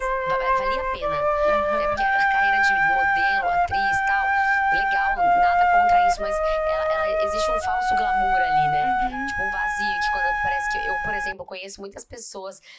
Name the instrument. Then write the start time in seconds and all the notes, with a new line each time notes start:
flute
0.00 C5
1.01 D5
1.96 G5
3.42 F5
3.69 G5
5.16 F5
6.16 D#5
7.60 F#5
9.11 G#5